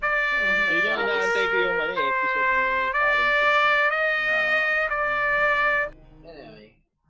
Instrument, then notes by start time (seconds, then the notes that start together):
trumpet
0.02 D5
0.96 A#4
1.95 C5
2.93 D5
3.90 D#5
4.89 D5